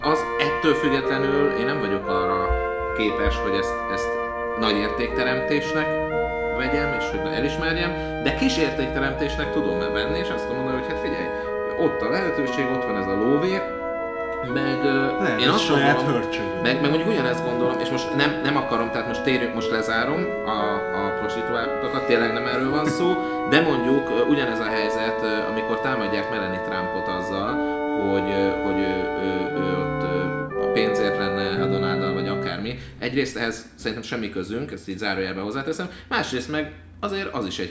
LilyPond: <<
  \new Staff \with { instrumentName = "trumpet" } { \time 4/4 \tempo 4 = 59 d''4 dis''4 f''4 d''4~ | d''4 dis''4 f''4 g''4~ | g''4 gis''2~ gis''16 dis''8.~ | dis''4~ dis''16 e''4 fis''4 gis''8.~ |
gis''2.~ gis''16 e''8.~ | e''16 fis''4 e''4 fis''4 gis''8.~ | gis''16 a''2~ a''8. fis''4~ | fis''2 d''4 e''4 | }
  \new Staff \with { instrumentName = "horn" } { \time 4/4 ais'2 c''4 ais'4~ | ais'1~ | ais'4~ ais'16 b'2~ b'8.~ | b'4.~ b'16 ais'8 b'4.~ b'16~ |
b'2~ b'16 cis''4.~ cis''16~ | cis''2~ cis''16 b'4.~ b'16~ | b'16 cis''2~ cis''8. a'4~ | a'2 g'2 | }
  \new Staff \with { instrumentName = "trombone" } { \time 4/4 f'4 g'4 f'2~ | f'4 dis'4. d'8 dis'4~ | dis'2.~ dis'16 gis'8.~ | gis'16 fis'4 e'4 fis'4 e'8.~ |
e'1~ | e'16 a'4 gis'4 fis'4 e'8.~ | e'2. d'4~ | d'4 c'4 b4 g4 | }
  \new Staff \with { instrumentName = "tuba" } { \time 4/4 ais4 g4 a4 ais4~ | ais8 gis8 g8 dis8 ais4 dis4~ | dis4~ dis16 gis2~ gis8 ais16~ | ais16 b4 cis'4 dis'4 e'8.~ |
e'16 e4 e'8 dis'8 cis'8 b8 a8 gis16~ | gis16 fis4 cis'4 dis'4 e'8.~ | e'16 a2~ a8. d'4~ | d'4 d4 g4 c4 | }
>>